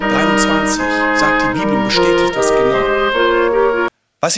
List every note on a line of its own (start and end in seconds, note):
0.00 0.76 G3
0.00 1.92 D#4
0.00 0.76 A#4
0.00 0.76 D#5
0.76 1.54 G#3
0.76 1.55 G#4
0.76 1.53 C5
1.53 1.93 G3
1.53 2.31 A#4
1.53 2.72 A#4
1.92 2.32 F3
1.92 2.31 F4
2.32 2.73 D#3
2.32 3.12 G4
2.32 3.10 D#5
2.73 3.12 G#3
2.73 3.50 C5
3.12 3.88 A#3
3.12 3.51 F4
3.12 3.88 C#5
3.51 3.71 G4
3.51 3.88 A#4
3.73 3.88 F4